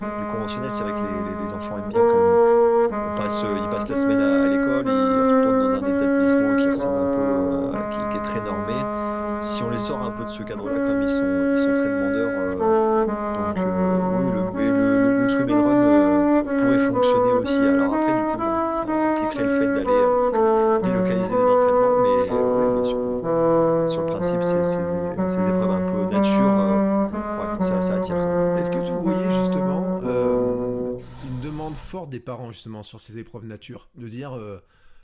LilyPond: \new Staff \with { instrumentName = "bassoon" } { \time 4/4 \tempo 4 = 62 gis2 ais4 gis4 | cis'4 c'4 cis'4 cis4 | gis2. cis'4~ | cis'4 a8 gis8 fis4 cis'4 |
d'4 cis'8 b8 cis'8 dis'8 e'8 dis'8 | cis'8 b8 a8 fis8 b4 b,4 | e4 f4 fis4 g4 | gis8 fis8 f4 fis4 b,4 | }